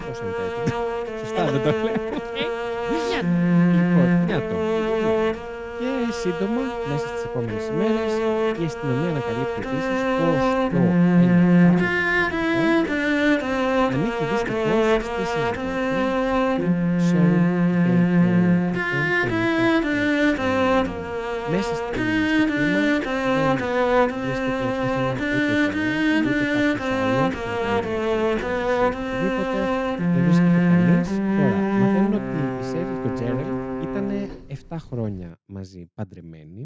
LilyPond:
\new Staff \with { instrumentName = "cello" } { \time 4/4 \tempo 4 = 56 ais4 a4 ais4 f4 | a4 ais2 a4 | ais4 c'4 f4 f'8 e'8 | d'8 c'8 ais8 a8 ais8 c'4 f8~ |
f4. f'8 e'8 d'8 c'8 ais8~ | ais8 dis'8 d'8 c'8 b8 c'4 d'8 | dis'8 d'8 c'8 ais8 a8 b8 c'4 | f4 g4 c2 | }